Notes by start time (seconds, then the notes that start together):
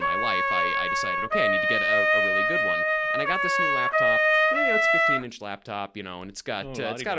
0.00 C#5
1.30 D#5
3.25 C#5
3.92 D#5
4.54 E5